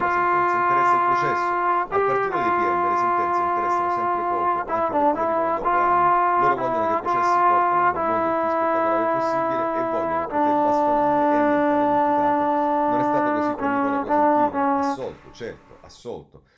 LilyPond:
\new Staff \with { instrumentName = "trombone" } { \time 4/4 \tempo 4 = 128 f'1 | g'4 f'2.~ | f'2 e'8 d'8 e'4 | f'2 e'4 f'4~ |
f'4 e'2.~ | e'2 d'2~ | d'1~ | d'4 cis'4 d'4 cis'4 | }